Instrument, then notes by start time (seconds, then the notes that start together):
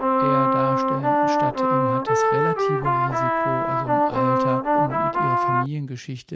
trombone
0.00 C4
1.02 D4
1.54 C4
2.05 A4
2.56 G4
2.84 F4
3.11 E4
3.86 D4
4.14 C4
4.63 D4
4.90 E4
5.14 F4